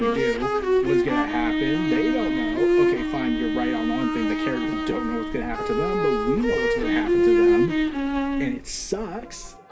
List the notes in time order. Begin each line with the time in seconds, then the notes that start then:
0.00 A#3
0.16 A#4
0.41 G#4
0.63 F#4
0.85 F4
1.09 D4
1.28 D#4
2.56 F4
2.95 D#4
5.54 G#4
6.43 A#4
6.83 D#4
7.06 F4
7.69 D#4
7.92 C#4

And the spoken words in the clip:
we do. What's gonna happen? They don't know. Okay fine you're right on one thing. The characters don't know what's gonna happen to them but we know what's gonna happen to them. And it sucks.